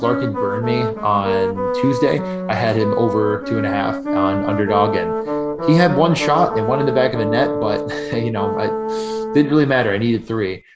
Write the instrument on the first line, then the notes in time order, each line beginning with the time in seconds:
bassoon
0.00 C#4
0.33 B3
0.60 A3
0.95 G#3
1.23 A#3
1.54 B3
2.16 F#3
2.77 B3
3.40 C#4
4.04 D4
4.65 A3
5.24 D3
5.57 E3
5.87 F#3
6.17 D3
6.49 A3
7.12 D3
8.33 A3